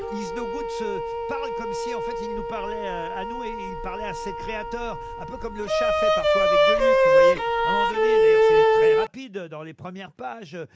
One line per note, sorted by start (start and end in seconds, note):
0.00 5.66 A#4
5.67 6.22 D#5
6.22 6.79 D5
6.79 7.35 C5
7.37 7.93 A#4
7.93 9.07 A4